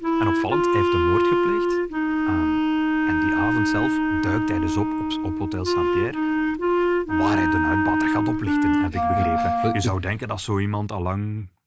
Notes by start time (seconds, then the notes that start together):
0.00 E4
0.48 F4
1.89 D#4
5.62 F4
6.10 D#4
6.58 F4
7.05 D#4
8.42 D4
8.92 A#3